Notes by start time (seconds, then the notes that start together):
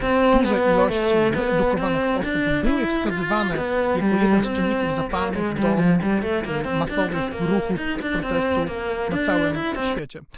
0.01 C4
0.44 B3
0.88 A3
1.34 B3
1.77 C4
2.23 D4
2.64 E4
3.09 F4
3.56 B3
4.00 G3
4.43 C4
5.11 A#3
5.34 G#3
5.57 G3
5.77 F3
6.02 G3
6.22 A3
6.44 A#3
6.64 C4
6.89 D4
7.12 C4
7.31 A#3
7.77 D#4
8.01 D4
8.23 C4
8.67 A#3
9.11 D4
9.54 E4
9.75 C4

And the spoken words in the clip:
duże ilości wyedukowanych osób były wskazywane jako jeden z czynników zapalnych do masowych ruchów protestu na całym świecie.